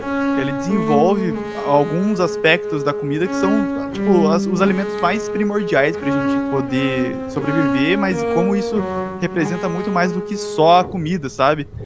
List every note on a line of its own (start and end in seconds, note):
0.00 0.69 C#4
0.69 1.34 A3
1.34 3.23 G#3
3.23 3.92 C#4
3.93 4.62 G3
4.63 6.00 G#3
6.00 6.68 C#4
6.68 7.37 C4
7.41 8.10 C#4
8.10 8.76 A#3
8.76 9.44 F#3
9.44 10.82 G#3